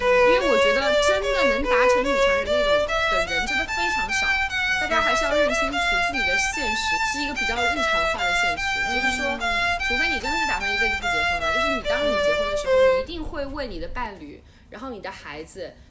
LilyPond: \new Staff \with { instrumentName = "violin" } { \time 4/4 \tempo 4 = 147 b'4 cis''4 d''4 cis''4 | b'4 cis''4 d''4 e''4 | fis''8 g''8 a''4 g''4 fis''4 | e''4 d''8 e''8 f''4 g''4 |
a''2 g''8 f''8 e''4 | f''4 g''2 f''4 | g''4 a''4 g''4 f''4 | e''4 d''2 c''4 | }